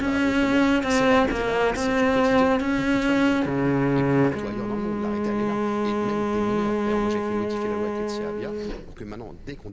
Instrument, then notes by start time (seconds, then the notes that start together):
cello
0.00 C#4
0.83 C4
1.31 A#3
1.75 C4
2.60 C#4
3.45 C#3
4.34 G#3